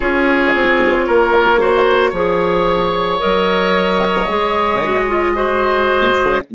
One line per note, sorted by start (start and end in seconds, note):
0.00 0.54 C#4
0.00 1.58 F4
0.00 1.05 G#4
0.00 3.19 C#5
0.54 1.08 C4
1.06 2.12 A#3
1.06 1.60 A#4
1.59 2.12 F#4
1.59 2.10 C5
2.10 3.19 F3
2.10 3.19 G#4
2.10 5.31 C#5
3.19 4.29 F#3
3.19 4.26 A#4
3.19 6.41 D#5
4.27 6.42 G#3
4.27 4.81 G#4
4.83 5.08 F#4
5.08 5.35 F4
5.35 6.42 F#4
5.35 6.42 C5